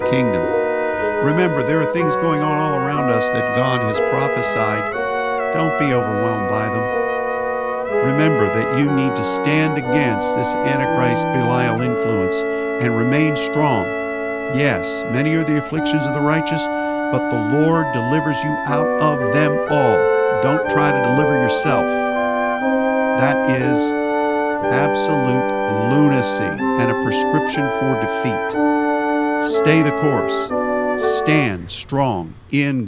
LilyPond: <<
  \new Staff \with { instrumentName = "trumpet" } { \time 4/4 \tempo 4 = 61 b'2 cis''4 dis''4 | e''4 fis''8 e''8 dis''2 | e''4 fis''2 g''4 | e''1 |
fis''2 a''4 d''4 | fis''4 g''2. | fis''4 g''2 a''4 | g''4 fis''4 e''4 d''4 | }
  \new Staff \with { instrumentName = "horn" } { \time 4/4 fis'4 gis'8 b'4 ais'8 b'4~ | b'4 cis''4 b'2~ | b'4 ais'4 b'2 | a'1~ |
a'2. b'4 | c''4 b'8 c''8 d''4 c''4 | a'4 b'2 g'4 | a'2~ a'8 g'8 fis'4 | }
  \new Staff \with { instrumentName = "trombone" } { \time 4/4 dis'2 fis'2 | gis'4 fis'2. | gis'4 cis'4 d'2 | cis'1 |
d'2 e'4 fis'8 g'8 | a'4 d'4 g'8 f'8 dis'4 | d'2. c'8 d'8 | e'4 d'4 cis'4 d'8 fis'8 | }
  \new Staff \with { instrumentName = "tuba" } { \time 4/4 b8 ais8 gis4 fis4 b4 | ais8 gis8 ais4 b4 ais4 | gis4 fis4 b4 e4 | a1 |
d'2 cis'4 b4 | a4 g8 a8 b4 c'4 | d'4 g2 c'4 | cis'4 d'4 a4 b8 a8 | }
>>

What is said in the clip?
kingdom. Remember, there are things going on all around us that God has prophesied. Don't be overwhelmed by them remember that you need to stand against this Antichrist Belial influence and remain strong. Yes, many are the afflictions of the righteous, but the Lord delivers you out of them all. Don't try to deliver yourself. That is absolute lunacy and a prescription for defeat. Stay the course. Stand strong in